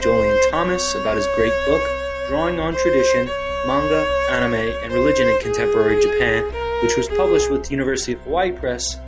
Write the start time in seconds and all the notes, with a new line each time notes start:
0.00 C5
0.52 C#5
2.72 C5
3.26 C#5
4.89 C5
5.42 G#4
6.53 A#4
7.09 G#4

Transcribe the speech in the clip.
Jolyon Thomas about his great book, Drawing on Tradition Manga, Anime, and Religion in Contemporary Japan, which was published with the University of Hawaii Press